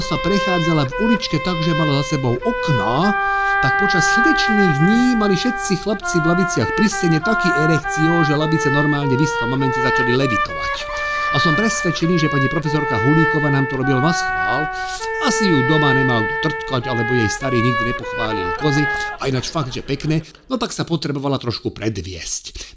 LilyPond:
\new Staff \with { instrumentName = "oboe" } { \time 4/4 \tempo 4 = 100 c''4. b'8 c''2 | b'4 g'2.~ | g'2 f'4 a'8 g'8 | f'4 g'4 a'4 ais'4 |
a'4 d''8 cis''8 d''2 | cis''4 a'2 fis'4~ | fis'4 a'2. | gis'4 cis''4 b'8 a'8 gis'4 | }